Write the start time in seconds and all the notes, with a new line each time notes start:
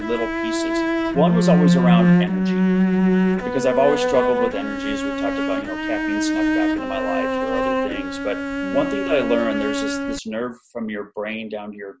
0.00 E4
1.14 F3
2.26 F#3
3.39 B3
4.52 C#4
5.65 D#4
6.77 C4
7.91 C#4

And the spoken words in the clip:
little pieces. One was always around energy. Because I've always struggled with energies. We talked about, you know, caffeine snuck back into my life. There are other things, but mm-hmm. one thing that I learned, there's this this nerve from your brain down to your